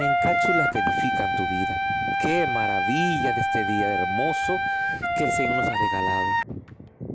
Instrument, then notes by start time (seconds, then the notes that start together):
trumpet
0.00 F5
0.74 G5
5.01 F5
5.73 A#5